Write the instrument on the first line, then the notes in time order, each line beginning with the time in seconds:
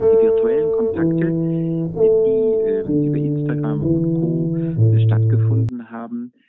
tuba
0.00 A3
0.94 E3
1.95 A3
2.85 D3
3.81 E3
4.76 A2